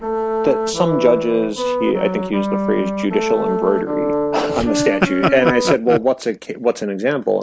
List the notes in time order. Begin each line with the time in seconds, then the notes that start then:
0.00 A3
0.72 E3
1.55 B3
1.92 F#3
2.31 G3
3.09 A3
3.84 D3
4.64 D4
5.01 C#4
5.38 B3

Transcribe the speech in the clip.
that some judges, he, I think he used the phrase judicial embroidery on the statute. and I said, well, what's a what's an example?